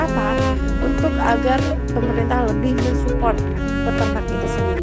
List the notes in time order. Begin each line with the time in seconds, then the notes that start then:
0.00 C4
0.57 C#4
1.76 C#3
3.57 C#4
4.17 A#3